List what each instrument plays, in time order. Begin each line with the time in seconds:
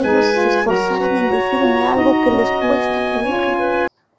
0.00 tuba G#3, saxophone D#4, clarinet B4, trumpet G#5
0.32 saxophone F4
0.64 tuba F#3, saxophone F#4, clarinet A#4, trumpet A#5
0.99 clarinet B4
1.30 tuba F#4, clarinet C#5
1.61 tuba F4
1.96 tuba D#4, clarinet D#5
2.31 tuba C#4
2.61 tuba B3, trumpet G#5
3.23 tuba C#4, saxophone F4, clarinet C#5
3.58 clarinet B4